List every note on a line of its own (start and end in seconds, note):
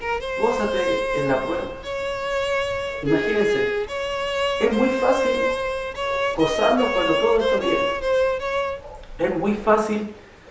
0.00 0.20 A#4
0.20 1.83 C5
1.83 3.04 C#5
3.04 3.87 G#4
3.88 4.70 C#5
4.71 5.94 C5
5.95 6.36 C#5
6.39 6.77 D#5
6.77 7.38 C#5
7.40 7.60 C5
7.60 8.01 C#5
8.01 8.39 C5
8.39 8.80 C#5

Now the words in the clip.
Gózate en la prueba. Imagínense, es muy fácil gozarnos cuando todo está bien. Es muy fácil